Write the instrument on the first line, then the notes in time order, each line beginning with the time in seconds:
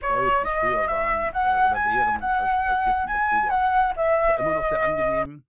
flute
0.02 C#5
0.44 D#5
0.87 E5
1.33 F#5
1.74 G#5
2.20 F#5
3.07 G#5
3.49 F#5
3.96 E5
4.37 D#5